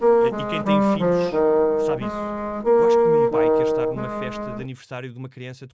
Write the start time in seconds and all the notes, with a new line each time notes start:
0.00 A#3
0.30 G#3
0.64 G3
0.99 F3
1.31 D#3
2.00 G#3
2.63 A#3
3.30 D#3
3.95 G#3